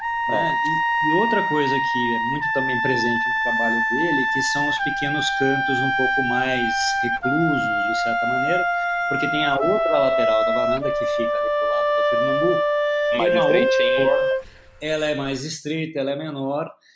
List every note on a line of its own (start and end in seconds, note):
0.00 2.39 A#5
2.39 4.78 A5
4.78 7.18 G5
7.21 9.58 F5
9.58 10.78 E5
10.81 13.21 D5
13.21 14.41 C5